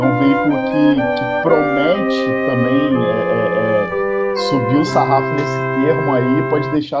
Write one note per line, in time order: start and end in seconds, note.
0.00 0.48 D4
0.00 0.46 F4
0.00 0.50 B4
0.00 0.49 F5
0.46 0.97 C4
0.46 0.95 D#4
0.46 0.96 C5
0.46 0.70 G5
0.70 0.94 G#5
0.96 1.96 B3
0.96 1.45 D4
0.96 1.93 D5
0.96 1.45 G5
1.45 2.90 G4
1.45 1.94 F5
1.94 2.93 C4
1.94 3.88 C5
1.94 2.91 D#5
2.91 3.90 F3
2.91 3.89 G#4
2.91 4.35 D5
3.88 4.87 G3
3.88 4.36 G4
3.88 4.84 B4
4.35 4.85 F4
4.35 6.77 C5
4.85 6.77 C3
4.85 6.77 E4
4.85 6.77 G4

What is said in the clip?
um veículo que, que promete também é, é, é, subir o sarrafo nesse termo aí, pode deixar